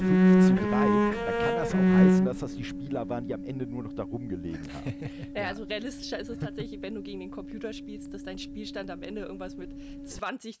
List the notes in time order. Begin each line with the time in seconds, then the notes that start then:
0.00 F#3
0.59 G#3
1.13 A#3
1.72 F#3
2.26 C#4